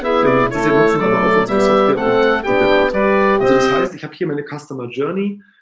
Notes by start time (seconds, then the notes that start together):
0.00 B3 E4 G#4 E5
0.25 D5
0.49 A3 E4 A4 C#5
0.99 F#3 A3 D5
1.46 G3 B3 G4 E5
1.93 A3 C4 A4 F#5
2.43 B3 D4 G4 G5
2.91 G3 G4 B4 D5
3.39 C4 C5 D#5